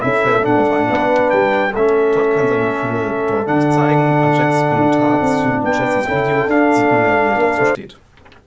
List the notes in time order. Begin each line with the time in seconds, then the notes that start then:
0.00 C#4 E4 A4 E5
0.42 D4 F#5
0.88 B3 B4
1.30 G3 G5
1.70 A3 A4 E5
1.77 C#4
3.45 D3 D4 F#5
4.75 D4
5.21 C4
5.62 B3 B4 G5
6.06 C#4 E4 A4
6.46 D4 F5
7.35 A#3 A#4
7.56 A3 C5